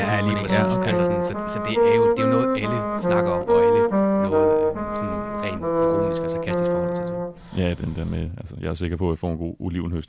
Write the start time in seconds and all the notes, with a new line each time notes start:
0.00 G#3
0.47 F#3
0.88 F3
1.32 G#3
1.73 A#3
2.15 C4
2.61 G#3
3.01 F3
3.46 A#3
3.90 G3
4.29 D#3
4.74 G#3
5.60 E3
6.46 F3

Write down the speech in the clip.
Ja, lige præcis. Ja, okay. altså sådan, så, så det, er jo, det er jo noget, alle snakker om, og alle noget øhm, sådan ren ironisk og sarkastisk forholder sig til. Ja, den der med, altså jeg er sikker på, at jeg får en god olivenhøst